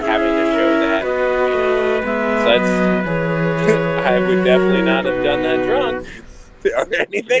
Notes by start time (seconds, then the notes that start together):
0.00 C#4 E4 G#4 E5
0.53 A#4
1.00 B3 F#4 B4 D#5
1.52 A3
2.03 G#3 B3 E5
2.52 F#3 D#5
3.04 E3 G#4 C#5
4.04 F#3 F#4
4.54 A#4
4.74 E4
5.00 B2 D#4 F#4 B4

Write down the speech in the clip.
having to show that and you know. So that's I would definitely not have done that drunk or anything